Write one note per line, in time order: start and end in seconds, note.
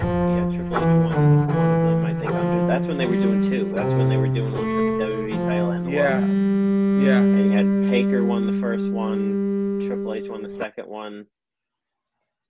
0.00 0.75 F3
0.78 1.13 E3
1.13 1.51 D3
1.51 2.27 E3
2.30 3.03 F3
3.03 3.79 G3
3.79 4.55 C3
4.57 5.32 A3
5.32 6.06 F3
6.06 10.61 G3